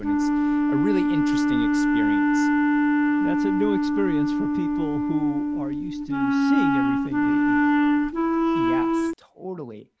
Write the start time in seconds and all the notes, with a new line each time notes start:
0.00 D4
6.08 C#4
7.09 D4
8.12 E4